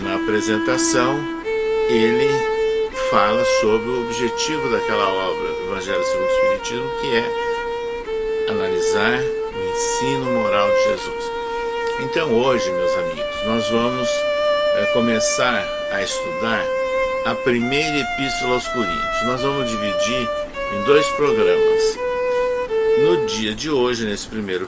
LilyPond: \new Staff \with { instrumentName = "violin" } { \time 4/4 \tempo 4 = 82 e'2 a'2 | c''4 ais'2. | c''4 ais'2 a'4~ | a'4 ais'4 c''4 ais'4~ |
ais'4 c''4 d''2~ | d''2 c''2 | f''4. e''4 d''4. | cis''4 a'4 b'4 a'4 | }